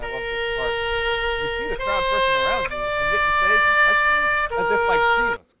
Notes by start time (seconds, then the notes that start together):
0.02 A#4
1.78 C5
2.70 D5
4.50 A#4